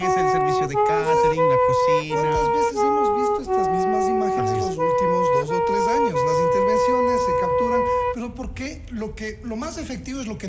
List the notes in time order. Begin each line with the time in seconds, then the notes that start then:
0.00 F#4
0.72 G#4
1.03 A#4
1.35 B4
2.09 A#4
2.72 G#4
3.43 F#4
4.76 B4
5.46 A#4
6.11 B4